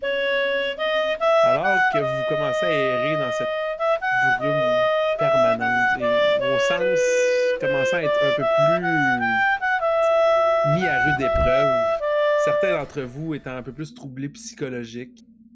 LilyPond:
\new Staff \with { instrumentName = "clarinet" } { \time 4/4 \tempo 4 = 150 cis''2 dis''4 e''4 | fis''8. e''16 dis''2.~ | dis''4. e''8 fis''4 dis''4~ | dis''4 e''4 fis''4 d''4 |
cis''4 b'2 c''4 | d''4 e''4 fis''4 g''4 | fis''8 e''2~ e''8 fis''4 | e''2 d''2 | }